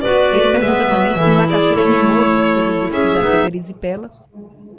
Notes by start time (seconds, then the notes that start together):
0.00 F#4 B4 D5
0.06 B3
0.32 A3
0.61 G#3 B3 E5
0.88 F#3
1.15 E3 E4 A4
1.48 G#4 D5
1.74 A3 A4 C#5
2.91 C#4 G#4 E5
3.20 B3 D#4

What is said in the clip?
Ele pergunta também se macaxeira é remoso, porque ele disse que já teve erisipela.